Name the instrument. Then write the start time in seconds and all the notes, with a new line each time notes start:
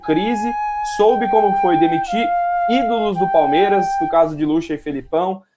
flute
0.00 G#5
1.06 G5
2.06 F5
3.14 G5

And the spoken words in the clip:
crise, soube como foi demitir ídolos do Palmeiras, no caso de Lucha e Felipão,